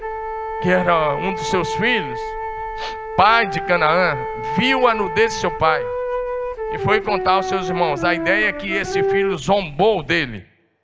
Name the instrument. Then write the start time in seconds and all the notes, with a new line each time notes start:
flute
0.00 A4
3.26 G4
3.73 A4
5.61 B4
6.56 A4
6.78 G4
7.04 F#4
7.96 E4
8.41 D4
8.68 E4
8.82 F#4
8.91 G4